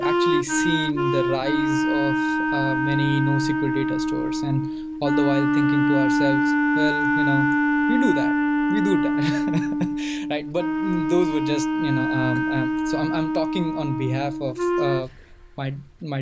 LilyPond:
\new Staff \with { instrumentName = "clarinet" } { \time 4/4 \tempo 4 = 128 f'4 dis'4 f'4 dis'4~ | dis'1~ | dis'2~ dis'8. d'4~ d'16~ | d'1~ |
d'1~ | d'2~ d'8 dis'4.~ | dis'1~ | dis'2. f'4 | }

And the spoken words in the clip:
actually seen the rise of uh, many NoSQL data stores, and all the while thinking to ourselves, well, you know, we do that, we do that, right? But those were just, you know, um, um, so I'm I'm talking on behalf of uh, my my